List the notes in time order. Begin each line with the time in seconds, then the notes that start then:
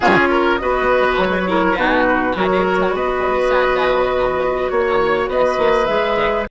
0.00 C#4 F4 G#4 C#5
0.30 A#4
0.57 B3 F#4 B4 D#5
1.17 F#3 C#5
1.46 E4 A#4
1.76 B2 D#4 F#4 B4
2.34 F#3 F#4 A#4 C#5
2.93 B3 B4 D#5
4.69 A#3 C#5
5.28 B3 B4 D#5
5.58 A#3
5.85 G#3 G#4 E5